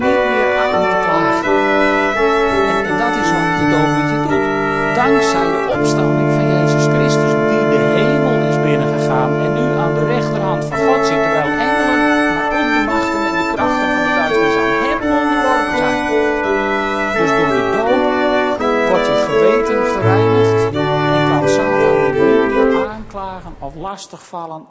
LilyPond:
<<
  \new Staff \with { instrumentName = "violin" } { \time 4/4 \tempo 4 = 84 d''2 e''2 | fis''2 e''2 | d''1~ | d''2. e''4 |
fis''4. g''8 a''4 g''4~ | g''4 fis''2 e''4~ | e''4 d''4 e''8 d''8 cis''8 b'8 | a'4 d''4 b'4 a'8 b'16 c''16 | }
  \new Staff \with { instrumentName = "trumpet" } { \time 4/4 b'4 a'4 b'4 a'4~ | a'2 ais'4 a'8 g'8 | f'1~ | f'2. a'4~ |
a'2. d''4 | cis''4 a'4 b'2 | a'8 g'8 fis'4 e'2~ | e'4 fis'4 g'2 | }
  \new Staff \with { instrumentName = "saxophone" } { \time 4/4 fis'4. e'8 d'4 cis'4 | d'2. cis'4 | a1~ | a2. cis'4 |
d'2 e'4 d'4 | e'4 d'2. | cis'4 d'4 b4 a8 b8 | cis'4 d'2 e'8 c'8 | }
  \new Staff \with { instrumentName = "tuba" } { \time 4/4 b4 fis4 g4 a8 g8 | fis8 e8 d4 g4 a4 | d1~ | d2. a4 |
d'2 cis'4 b4 | a4 d'8 cis'8 b8 a8 g4 | a4 b4 gis4 a4 | a,4 d4 g8 a8 c'8 a8 | }
>>